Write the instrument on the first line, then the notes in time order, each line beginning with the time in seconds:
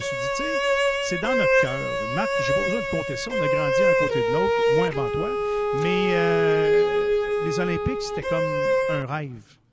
violin
0.00 C#5
1.24 C5
1.65 C#5
3.30 C5
4.09 A#4
4.92 G#4
8.22 C5